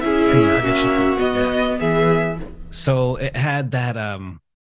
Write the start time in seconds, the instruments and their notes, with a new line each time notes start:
0.00 cello C#4, viola E4, violin G#4 E5
0.57 cello A#3, viola C#4, violin F#4
1.17 viola B3, cello B3, violin D#5
1.78 cello E3, violin G#4 E5